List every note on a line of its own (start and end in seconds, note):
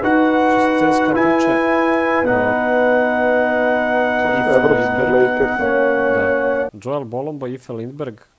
0.00 1.13 D#4
0.00 1.13 F#4
0.00 5.56 B4
0.00 1.14 F#5
1.13 2.25 E4
1.13 2.23 E4
1.13 2.25 G#5
2.23 5.56 B3
2.23 5.59 D#4
2.23 6.69 F#5
5.58 6.69 A#3
5.58 6.69 C#4
5.58 6.69 C#5